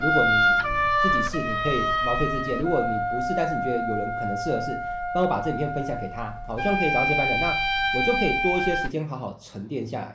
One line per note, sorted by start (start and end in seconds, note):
0.00 0.63 F5
0.63 1.29 D5
1.32 2.64 D#5
2.64 6.57 F5
6.57 8.87 G5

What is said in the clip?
如果你自己是，你可以毛遂自荐；如果你不是，但是你觉得有人可能适合是，帮我把这影片分享给他。好，我希望可以找到接班人，那我就可以多一些时间好好沉淀下来。